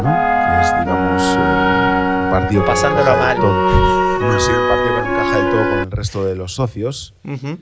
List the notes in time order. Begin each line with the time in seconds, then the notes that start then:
0.00 G#3 B3 G#4 F5
0.84 F#3 C#4 A#4 F#5
2.52 F3 G#4 C#5 G#5
2.95 B4
3.35 F#3 F#4 A#4 A#5
4.19 B3 D#5 G#5
5.02 C#4 F4 C#5
5.45 B4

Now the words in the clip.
¿no? Que es, digamos, eh, un partido que no encaja mal. del todo. No, sí, un partido que no encaja del todo con el resto de los socios.